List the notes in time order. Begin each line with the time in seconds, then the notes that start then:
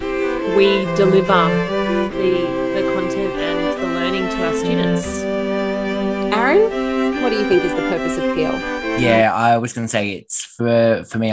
0.00 C4 E4 G4 C5
0.21 B3
0.42 A3 A4
0.62 B4
0.83 E3 G4 C5
1.25 F3 A4 D5
1.67 G3 G4 B4
1.87 F4
2.09 C3 E4 G4 C5
3.33 B3 D4 D5
3.76 C4 E5
4.18 A3 A4
4.62 F3 D5
5.02 G3 B3 G4
6.70 C4 E5
7.11 B3 D4 G5
7.32 C4
7.57 D4
7.74 F5
7.96 C4 E5
8.17 C5
8.41 G5
8.59 B3 D4
8.80 A3 E4 C5
9.02 G3 B4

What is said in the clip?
we deliver the the content and the learning to our students. Aaron, what do you think is the purpose of PL? Yeah, I was going to say it's for for me.